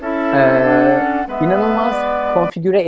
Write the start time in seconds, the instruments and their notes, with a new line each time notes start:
0.00 bassoon C#4, clarinet E4, oboe A4, flute E5
0.62 bassoon D4, clarinet D4, flute F#5
0.92 clarinet C#4
1.27 bassoon G#3, clarinet B3, oboe B4, flute E5
1.91 flute D5